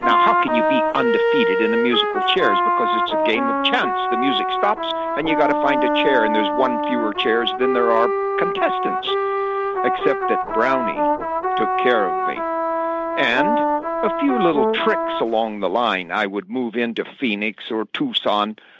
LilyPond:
\new Staff \with { instrumentName = "trombone" } { \time 4/4 \tempo 4 = 126 f'4 dis'4 ais'2 | gis'8 fis'8 f'4. dis'8 cis'4 | fis'2 e'4 d'4~ | d'2. fis'4 |
g'2 fis'4 g'4~ | g'8 fis'8 g'8 fis'8 e'4 d'8 e'8 | fis'2 e'2 | d'4 e'4 fis'8 a8 e'4 | }